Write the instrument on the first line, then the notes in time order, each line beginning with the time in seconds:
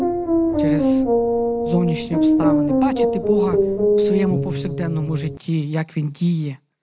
tuba
0.00 F4
0.26 E4
0.53 D4
0.78 C4
1.05 A#3
2.12 D#4
2.42 D4
2.68 C4
2.95 A#3
3.23 G#3
3.51 G3
3.77 G#3
4.30 C#3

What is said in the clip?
через зовнішні обставини, бачити Бога своєму повсякденному житті, як Він діє.